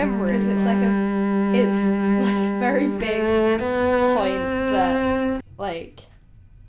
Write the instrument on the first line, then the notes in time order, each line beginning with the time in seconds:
cello
0.00 G3
3.01 A3
3.59 B3
4.19 C4